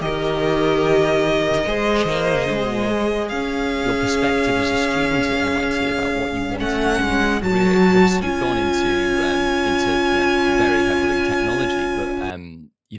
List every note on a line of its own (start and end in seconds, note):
0.00 1.65 D#3
0.00 1.64 G4
0.00 1.67 A#4
0.00 3.28 D#5
1.65 2.06 G#3
1.65 6.57 G#4
1.65 3.29 C5
2.06 2.47 A#3
2.49 3.31 G#3
3.28 6.60 C#4
3.28 12.30 C#5
3.28 6.57 F5
6.57 7.00 A3
6.57 7.39 C#4
6.57 7.41 F#5
7.00 7.41 G#3
7.41 8.21 F#3
7.41 8.23 F#4
7.41 8.21 A5
8.21 12.30 C#4
8.21 12.30 F4
8.21 12.30 G#5